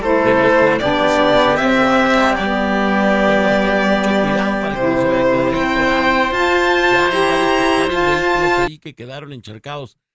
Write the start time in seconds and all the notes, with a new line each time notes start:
0.00 A3 E4 A4 C5
0.78 B3 D4 G4 D5
1.56 C4 E5
2.35 G3 B3 D5
4.73 C3 E4 C5
5.51 C4 C5 G5
6.31 F4 A5
7.10 E4 G4 A#5
7.89 F4 A5